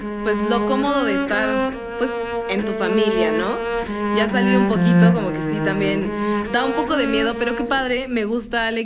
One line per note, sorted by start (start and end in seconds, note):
0.00 0.86 G#3
0.86 1.29 C#4
1.31 1.72 C4
1.72 2.58 A#3
2.61 3.43 A3
3.43 3.86 A#3
3.86 4.29 G#3
4.30 4.73 G3
4.74 5.15 F3
5.15 6.01 D#3
6.04 6.45 G#3
6.45 6.88 A#3
6.88 7.29 C#4
7.29 7.72 A#3